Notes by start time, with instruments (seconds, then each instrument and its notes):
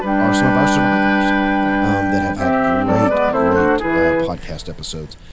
0.00 bassoon G3, clarinet D4, oboe B4, flute G5
2.36 bassoon C4, clarinet C4, oboe G4, flute E5
2.86 bassoon F#3, oboe A4, flute D5
3.08 bassoon G#3, clarinet B3, oboe B4
3.32 bassoon A3, clarinet C4, oboe E4, flute C5
3.54 clarinet D4, oboe F#4
3.79 bassoon E3, clarinet E4, oboe G#4, flute B4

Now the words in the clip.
are some of our survivors Right. um, that have had great, great uh, podcast episodes.